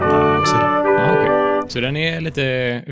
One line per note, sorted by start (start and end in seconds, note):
0.00 0.44 D3
0.00 0.43 A3
0.00 0.42 F#4
0.00 0.83 D5
0.42 0.84 F#3
0.42 1.68 D4
0.42 0.83 A4
0.83 1.05 G3
0.83 1.67 G4
0.83 1.26 B4
1.06 1.26 A3
1.26 1.68 B3
1.26 1.68 D5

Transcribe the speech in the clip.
den här hemsidan. Ja, okej. Så den är lite